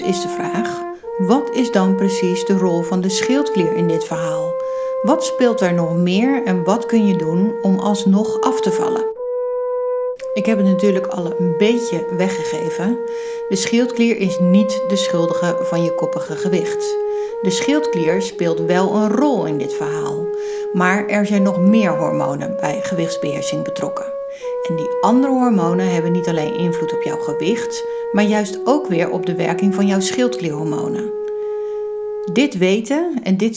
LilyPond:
\new Staff \with { instrumentName = "horn" } { \time 4/4 \tempo 4 = 59 f'4 ais'2 a'4 | c''2 ais'2 | a'4 b'4 c''4 ais'4~ | ais'2 c''2 |
gis'4 ais'4 gis'2~ | gis'4 c''4 cis''2 | b'4 ais'2. | fis'2 gis'2 | }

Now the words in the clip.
is de vraag: wat is dan precies de rol van de schildklier in dit verhaal? Wat speelt er nog meer en wat kun je doen om alsnog af te vallen? Ik heb het natuurlijk al een beetje weggegeven. De schildklier is niet de schuldige van je koppige gewicht. De schildklier speelt wel een rol in dit verhaal, maar er zijn nog meer hormonen bij gewichtsbeheersing betrokken. En die andere hormonen hebben niet alleen invloed op jouw gewicht, maar juist ook weer op de werking van jouw schildklierhormonen. Dit weten en dit